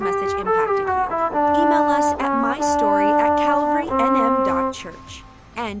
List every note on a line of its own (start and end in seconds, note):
0.00 0.43 G4
0.45 0.66 A4
0.66 0.86 G4
0.86 1.07 F#4
1.10 1.31 E4
1.32 2.18 D4
2.19 2.58 C#4
2.58 3.86 D4
3.89 4.75 C4